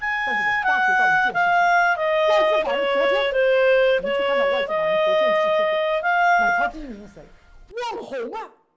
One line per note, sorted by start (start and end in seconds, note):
0.00 0.63 G#5
0.63 1.31 F#5
1.33 1.96 F5
1.96 2.64 D#5
2.65 3.32 C#5
3.32 4.00 C5
4.02 4.67 C#5
4.67 6.02 D#5
6.02 6.69 F5